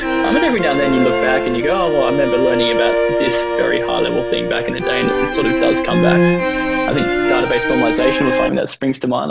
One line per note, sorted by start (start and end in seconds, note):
0.00 0.27 C4
0.00 0.53 E4
0.00 0.56 A#4
0.00 0.54 G5
0.28 0.53 A#3
0.53 1.59 A3
0.53 5.06 F4
0.53 1.60 C5
0.53 1.60 F5
1.60 4.79 A#3
1.60 4.79 A#4
1.60 4.78 D5
4.78 5.32 B3
4.78 5.31 G4
4.78 5.84 G5
5.08 5.33 D4
5.31 5.85 C4
5.31 5.86 E4
5.31 7.17 C5
5.86 6.40 F3
5.86 6.39 F4
5.86 6.38 G#5
6.38 6.93 C4
6.38 6.92 D#4
6.38 6.91 G5
6.93 7.45 D4
6.93 7.47 F4
6.93 7.43 F5
7.23 7.97 A#4
7.43 7.98 D#4
7.43 8.49 D#4
7.43 7.96 G5
7.97 8.49 C4
7.97 8.49 C5
7.97 8.49 G#5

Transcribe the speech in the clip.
Um, and every now and then you look back and you go, oh, well, I remember learning about this very high level thing back in the day, and it, it sort of does come back. I think database normalization was something that springs to mind.